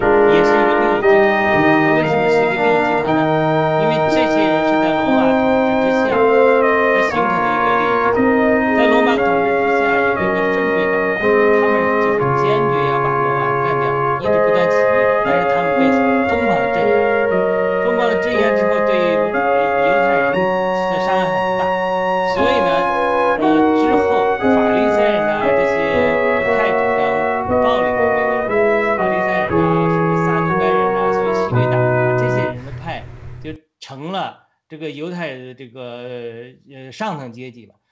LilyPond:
<<
  \new Staff \with { instrumentName = "trumpet" } { \time 4/4 \tempo 4 = 59 ais'4 dis''4 f''4 g''4~ | g''2 f''8 dis''8 cis''4 | dis''4 f''4 dis''2 | cis''2 dis''4 f''4~ |
f''4 dis''2 f''4 | ais''2 gis''4 fis''4~ | fis''4 e''2 dis''4 | e''8 dis''8 cis''2 b'4 | }
  \new Staff \with { instrumentName = "horn" } { \time 4/4 f'4 g'4 ais'2~ | ais'4 c''2 ais'4~ | ais'8 gis'4. ais'4 gis'4~ | gis'2 c''4 cis''4~ |
cis''2 c''4 cis''4~ | cis''2~ cis''8 b'8 ais'4 | dis''4 cis''2 b'4~ | b'2 ais'4 fis'4 | }
  \new Staff \with { instrumentName = "trombone" } { \time 4/4 d'4 dis'4. d'8 dis'4~ | dis'2 c'4 f'4 | dis'4 cis'2 c'4 | f'2 gis'2 |
ais'2 gis'2 | fis'2 f'4 fis'4 | gis'2 fis'2 | e'8 fis'8 gis'4 fis'8. e'16 dis'4 | }
  \new Staff \with { instrumentName = "tuba" } { \time 4/4 gis4 g8 dis8 ais4 dis4 | dis'4 c'4 a4 ais4 | c'4 cis'4 fis4 gis4 | cis2 gis4 cis'8 c'8 |
ais8 gis8 fis4 gis4 cis'4 | fis2 cis'4 dis'8 cis'8 | c'8 gis8 cis'8 b8 ais4 b8 ais8 | gis8 fis8 e4 fis4 b,4 | }
>>